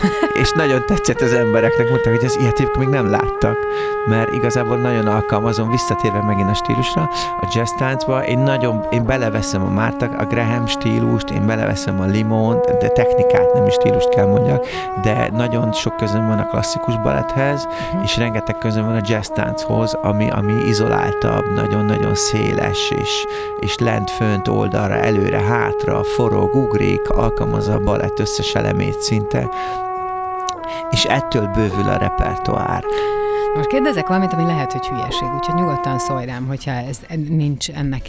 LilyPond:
\new Staff \with { instrumentName = "trombone" } { \time 4/4 \tempo 4 = 53 gis'4 ais'4 gis'8 g'8 gis'4~ | gis'4 f'2 dis'4 | cis'2. b4~ | b4 fis'8 dis'8 e'2~ |
e'4 dis'4 gis'2~ | gis'4 fis'4 gis'2~ | gis'2 fis'4 e'4 | fis'4 gis'4 fis'4 f'4 | }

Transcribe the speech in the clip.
és nagyon tetszett az embereknek, mondták, hogy ez ilyet még nem láttak, mert igazából nagyon alkalmazom, visszatérve megint a stílusra, a jazz táncba, én nagyon, én beleveszem a Márta, a Graham stílust, én beleveszem a limont, de technikát, nem is stílust kell mondjak, de nagyon sok közön van a klasszikus baletthez, Mhm. és rengeteg közön van a jazz tánchoz, tánchoz, ami, ami izoláltabb, nagyon-nagyon széles, és, és lent, fönt, oldalra, előre, hátra, forog, ugrik, alkalmazza a balett összes elemét szinte, és ettől bővül a repertoár. Most kérdezek valamit, ami lehet, hogy hülyeség, úgyhogy nyugodtan szólj rám, hogyha ez nincs ennek